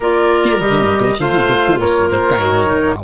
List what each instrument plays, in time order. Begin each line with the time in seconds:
0.00 bassoon A#3, clarinet F4, oboe A#4, flute D5
0.58 bassoon G3, clarinet G4, flute D#5
1.18 bassoon A3, clarinet F4, oboe C5, flute F5
1.79 bassoon A#3, oboe A#4, flute C#5
2.10 flute C5
2.36 bassoon D#3, clarinet F#4, flute C#5
2.65 clarinet D#4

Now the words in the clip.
电子五哥其实是一个过时的概念的啊！